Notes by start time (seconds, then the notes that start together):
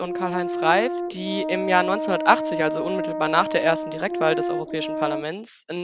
0.00 F4
1.15 D#4
4.06 F4
4.67 D#4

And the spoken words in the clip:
und Karl-Heinz Reif, die im Jahr 1980, also unmittelbar nach der ersten Direktwahl des Europäischen Parlaments,